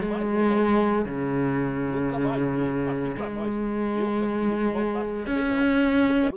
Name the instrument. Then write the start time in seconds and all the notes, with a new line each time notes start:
cello
0.00 G#3
1.05 C#3
3.16 G#3
5.26 C#4